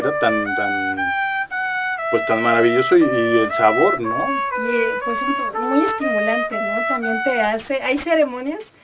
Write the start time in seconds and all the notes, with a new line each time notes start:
0.00 D5
0.45 F#5
0.96 G5
1.50 F#5
1.97 E5
3.00 D5
3.49 E5
4.03 C#5
4.51 B4
5.01 C#5
5.53 A4
6.00 D#5
6.50 E5
7.01 F#5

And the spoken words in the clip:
era tan tan pues tan maravilloso y, el sabor no y eh, pues un muy estimulante, ¿no? También te hace, hay ceremonias,